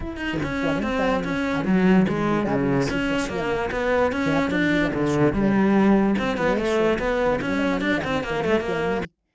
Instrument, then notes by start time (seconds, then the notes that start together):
cello
0.00 E4
0.16 D#4
0.42 C#4
0.82 C4
1.24 C#4
1.65 F#3
2.08 G#3
2.46 C#3
2.89 C#4
3.29 A#3
3.71 B3
4.12 C#4
4.50 D4
4.94 D3
5.33 G3
6.18 C4
6.37 B3
6.57 A3
6.98 B3
7.41 C#4
7.81 D4
8.03 C4
8.23 A#3
8.44 A3
8.60 A#3